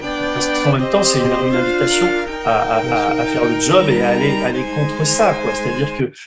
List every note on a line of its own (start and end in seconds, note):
0.00 0.75 B3
0.00 0.76 D4
0.00 0.78 D5
0.00 0.75 G5
0.76 1.50 C4
0.76 1.51 G4
0.76 1.87 C5
0.76 1.51 D#5
1.50 2.25 D4
1.50 2.25 F4
1.50 2.26 F5
1.87 4.50 A#4
2.25 6.00 D#4
2.25 3.76 D#4
2.25 3.76 G5
3.76 4.51 G3
3.76 4.52 A#5
4.51 6.00 G#3
4.51 6.00 C5
4.51 6.00 G#5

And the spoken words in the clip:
parce qu'en même temps c'est une, une, invitation à, à, à, faire le job et à aller aller contre ça quoi. C'est-à-dire que